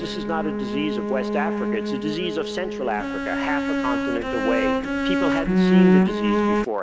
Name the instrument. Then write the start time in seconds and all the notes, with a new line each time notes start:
cello
0.00 G#3
2.99 C#4
4.22 C4
4.84 C#4
5.46 F#3
6.06 G#3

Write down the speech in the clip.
this is not a disease of West Africa, it's a disease of Central Africa, half a continent away. People hadn't seen the disease before,